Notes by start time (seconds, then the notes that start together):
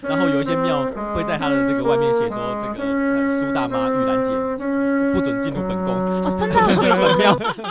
0.02 C#4
0.45 C4
0.95 G#3
1.38 C#4
1.83 A#3
2.29 G#3
2.76 C#4
3.69 C4
4.58 C#4
5.55 F#3
6.94 B3